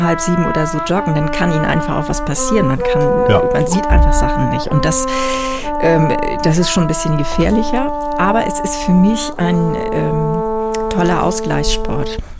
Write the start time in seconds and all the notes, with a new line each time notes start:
0.00 E4
0.93 D4
2.34 C4
2.77 B3
3.73 D4
4.69 C4
5.62 D4
6.57 E4
7.48 D4
9.38 A3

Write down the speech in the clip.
halb sieben oder so joggen, dann kann Ihnen einfach auch was passieren. Man kann, Ja. man sieht einfach Sachen nicht. Und das, ähm, das ist schon ein bisschen gefährlicher. Aber es ist für mich ein ähm, toller Ausgleichssport.